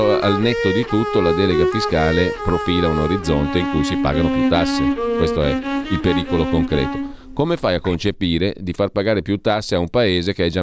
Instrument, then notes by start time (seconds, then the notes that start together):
viola
0.00 F#4
0.21 G#4
0.42 A#4
0.88 G#4
1.50 F#4
1.71 G#4
1.94 A#4
2.36 G#4
3.23 C#4
4.11 C4
4.51 C#4
4.96 A#3
5.42 C4
5.62 C#4
5.84 D#4
6.03 C#4
6.25 C4
6.69 C#4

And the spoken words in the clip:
al netto di tutto la delega fiscale profila un orizzonte in cui si pagano più tasse. Questo è il pericolo concreto. Come fai a concepire di far pagare più tasse a un paese che è già